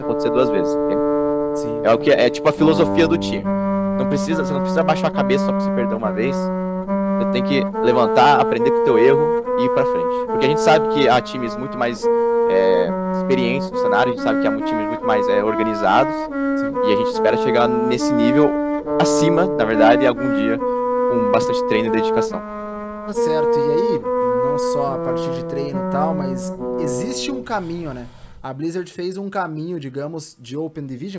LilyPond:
\new Staff \with { instrumentName = "bassoon" } { \time 4/4 \tempo 4 = 70 d2. g,4 | g4 fis4 g4 fis4 | g4 a4 ais4 b4 | a4 gis4 ais4 fis4 |
b8 cis'8 dis'8 b8 e'8 dis'8 cis'8 b8 | a4 d'4 d4 d'8 cis'8 | b4. a8 gis4 ais4 | b4 e4 fis4 b,4 | }